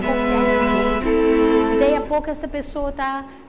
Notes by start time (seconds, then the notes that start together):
0.00 G#3 B3 B4 E5
0.99 A3 C4 E4 A4